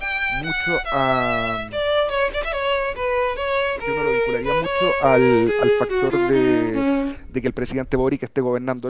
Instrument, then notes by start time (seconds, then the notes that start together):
violin
0.00 G5
0.43 F#5
0.84 E5
1.72 D5
2.09 C#5
2.33 D5
2.44 E5
2.52 C#5
2.95 B4
3.36 C#5
3.80 A#4
4.44 B4
4.63 C#5
5.04 A#4
5.47 G#4
5.89 F#4
6.10 F4
6.32 D#4
6.72 C#4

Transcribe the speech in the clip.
mucho a yo no lo vincularía mucho al, al factor de, que el presidente Boric esté gobernando.